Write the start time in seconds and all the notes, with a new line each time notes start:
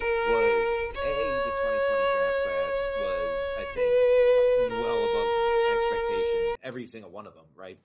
0.00 A#4
0.94 C#5
3.75 B4
4.69 A#4